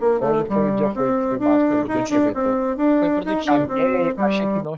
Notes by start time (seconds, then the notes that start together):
0.00 A#3
0.20 A3
0.49 G3
0.94 C4
1.38 D4
1.88 D#4
2.09 D4
2.34 C4
2.76 D4
3.25 D#4
3.45 D4
3.68 C4
4.16 G3